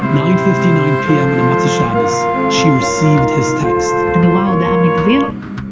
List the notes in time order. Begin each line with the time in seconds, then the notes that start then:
0.00 C3 E4 G4 C5
1.04 F3 F4 A4
1.92 A#3 A#4 F5
2.34 C4 A4
2.78 C#4 A#4
3.17 D#4
3.60 F4 A4 C5
4.45 A#3 A#4 C#5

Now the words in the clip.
9:59 p.m. on a Matzah Shabbos, she received his text. אני רואה הודעה מדביר,